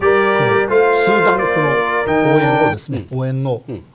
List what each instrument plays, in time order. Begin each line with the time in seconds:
0.00 tuba G3, trombone G4, horn A#4, trumpet D5
0.68 tuba A3, trombone F4, horn C5, trumpet F5
1.37 tuba A#3, trumpet D5
1.73 horn A#4
2.06 tuba D#3, trombone D#4, trumpet G5
2.40 trombone D4